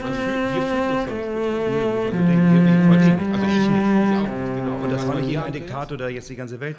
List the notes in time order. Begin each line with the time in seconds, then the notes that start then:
0.00 C4
1.08 A3
2.12 F3
3.18 G3
4.27 C3